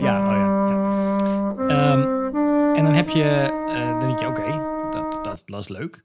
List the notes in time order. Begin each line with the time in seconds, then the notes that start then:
0.00 G3
1.56 C4
2.32 D4
3.05 D#4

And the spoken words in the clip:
Ja, oh ja. ja. Ehm, en dan heb je, eh, dan denk je, oké, dat, dat, dat is leuk.